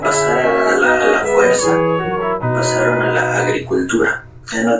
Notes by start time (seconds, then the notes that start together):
0.00 C#4 E4 G#4 E5
0.40 A#3 C#4 F#4
0.81 B3 D#4 D#5
1.00 A#3 C#4
1.22 G#3 B3 B4 E5
1.39 F#3 D#5
1.58 E3 G#4 C#5
1.98 F#3 F#4 A#4
2.21 E4
2.41 B2 D#4 F#4 B4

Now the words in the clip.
pasar a, la, a la fuerza, pasaron a la agricultura. Ya no